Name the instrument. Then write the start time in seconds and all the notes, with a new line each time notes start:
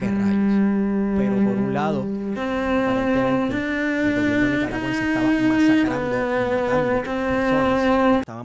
cello
0.00 G3
2.35 C4
3.51 D4
4.71 D#4
5.86 B3
7.05 C4